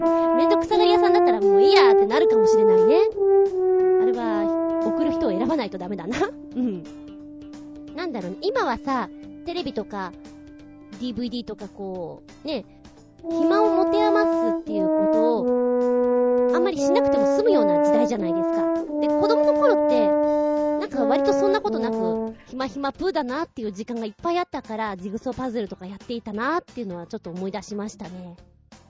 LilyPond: \new Staff \with { instrumentName = "horn" } { \time 4/4 \tempo 4 = 86 e'4 f'4 g'4 a'4~ | a'8 g'8 fis'4 e'2 | d'1~ | d'1~ |
d'2. e'4~ | e'4 dis'4 b2 | cis'4 d'4 e'4 d'4~ | d'2 cis'4 a4 | }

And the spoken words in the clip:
めんどくさがり屋さんだったらもういいやーってなるかもしれないね。あれは、送る人を選ばないとダメだな。うん。なんだろうね。今はさ、テレビとか、DVD とかこう、ね、暇を持て余すっていうことを、あんまりしなくても済むような時代じゃないですか。で、子供の頃って、なんか割とそんなことなく、暇暇プーだなっていう時間がいっぱいあったから、ジグソーパズルとかやっていたなっていうのはちょっと思い出しましたね。